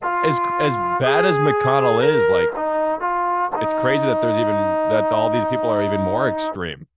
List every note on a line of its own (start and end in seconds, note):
0.02 1.03 F4
1.03 2.00 G#4
2.00 2.51 A#4
2.56 3.00 D#4
3.00 3.50 F4
3.55 6.55 D#4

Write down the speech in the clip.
as as bad as McConnell is like it's crazy that there's even that all these people are even more extreme.